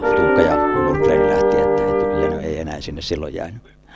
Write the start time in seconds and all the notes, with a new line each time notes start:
0.00 A#3 D4 G4 A#4
0.26 C4
0.47 D4 F#4 A4
0.73 D3 C4
0.93 G3 A#3 D4 G4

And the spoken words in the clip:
Tuukka ja Nurkreeni lähti, että, että Jänö ei enää sinne silloin jäänyt.